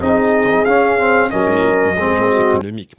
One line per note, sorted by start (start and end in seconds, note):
0.00 0.65 C4
0.00 0.65 D#4
0.00 1.31 G#4
0.00 0.64 D#5
0.64 1.31 C#4
0.64 0.98 C#4
0.64 1.29 F5
0.98 1.30 C4
1.30 1.96 F#3
1.30 1.95 C#4
1.30 1.96 A#4
1.30 2.61 D#5
1.96 2.61 G#3
1.96 2.61 C4
1.96 2.29 G#4
2.30 2.61 F#4